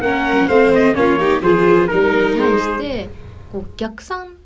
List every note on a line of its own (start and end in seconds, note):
0.00 0.47 A#3
0.00 0.49 C#4
0.00 0.47 A#4
0.00 0.48 F#5
0.47 0.95 A3
0.47 0.94 C4
0.47 0.94 C5
0.47 0.71 F5
0.74 0.95 D#5
0.94 1.41 A#3
0.94 1.17 C#4
0.94 1.19 F4
0.94 1.41 C#5
1.19 1.43 D#4
1.19 1.42 G4
1.41 1.88 F3
1.41 1.89 F4
1.41 1.89 G#4
1.41 1.87 C5
1.87 2.36 G3
1.87 2.83 D#4
1.87 2.34 A#4
1.87 2.57 A#4
2.36 2.83 G#3
2.36 2.86 C5
2.57 2.80 G#4